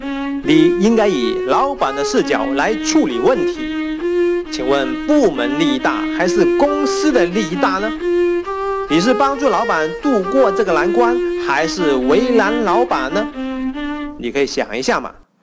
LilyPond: \new Staff \with { instrumentName = "viola" } { \time 4/4 \tempo 4 = 135 cis'4 f'4 fis'2 | gis'4 cis'4 dis'4 fis'8 f'8 | dis'4 f'4 dis'2 | d'4 dis'4 f'4 g'4 |
f'8 dis'8 cis'8 dis'8 f'4 g'4 | gis'4 ais'4. gis'8 g'4 | f'2 dis'8 d'8 c'4 | d'8 f'8 dis'8 d'8 c'4 d'4 | }